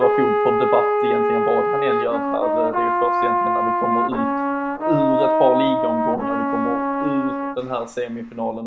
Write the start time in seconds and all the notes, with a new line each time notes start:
0.00 G#4
2.09 C#4
2.40 D#4
2.72 F4
4.15 C#4
4.80 D#4
6.20 C#4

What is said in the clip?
vara fog för debatt egentligen vad han än gör här. Det är ju först egentligen när vi kommer ut ur ett par ligomgångar, vi kommer ur den här semifinalen